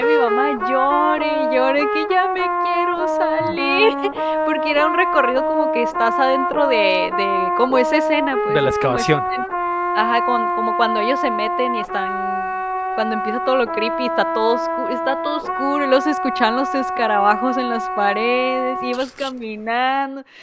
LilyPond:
\new Staff \with { instrumentName = "trombone" } { \time 4/4 \tempo 4 = 101 ais'8 gis'8 fis'8 f'8 dis'4 gis'8 fis'8 | f'4 dis'4 cis'4 dis'4 | f'4 dis'4 f'4 dis'4 | f'4 dis'4 gis'4 fis'4 |
f'1 | fis'2. e'4~ | e'2 fis'2~ | fis'1 | }